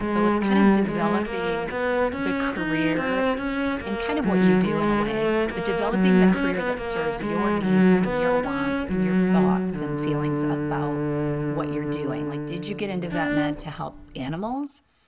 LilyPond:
\new Staff \with { instrumentName = "cello" } { \time 4/4 \tempo 4 = 142 gis4 g4 gis4 ais4 | b4 cis'4 dis'4 c'4 | cis'4 ais4 fis4 gis4 | a4 ais4 fis4 cis'8 b8 |
ais4 gis4 fis4 b4 | cis'4 fis2 d4~ | d1~ | d2. d'4 | }